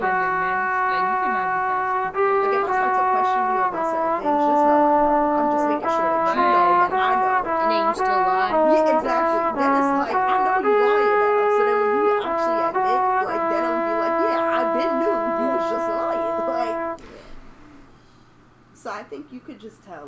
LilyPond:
\new Staff \with { instrumentName = "trombone" } { \time 4/4 \tempo 4 = 113 fis'1 | g'4 fis'2 e'4 | d'2. e'4 | f'4 fis'4 e'4 fis'4 |
dis'4 e'4 cis'4 fis'4 | gis'2. e'4 | fis'4 e'2.~ | e'1 | }